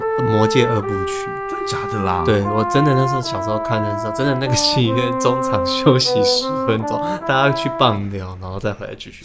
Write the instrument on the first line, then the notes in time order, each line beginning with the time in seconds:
trombone
0.00 A4
0.82 G4
2.44 F4
3.23 E4
4.43 D4
4.84 C4
6.03 B3
6.39 C4
6.80 D4
7.20 E4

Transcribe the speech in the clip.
魔戒二部曲，真的假的啦？对，我真的那时候小时候看的时候，真的那个戏院中场休息十分钟，大家去棒掉，然后再回来继续看。